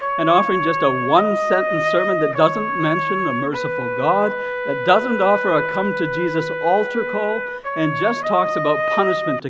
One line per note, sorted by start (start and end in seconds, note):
0.00 1.16 C#5
1.16 2.33 D#5
2.34 3.52 C#5
3.52 7.64 B4
7.64 8.22 C#5
8.22 9.40 D#5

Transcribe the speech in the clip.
and offering just a one sentence sermon that doesn't mention a merciful God, that doesn't offer a come to Jesus altar call, and just talks about punishment to